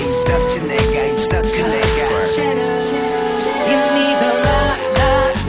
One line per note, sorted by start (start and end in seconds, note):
0.00 0.59 B4
0.60 3.57 A4
3.58 4.76 D5
4.77 5.36 C5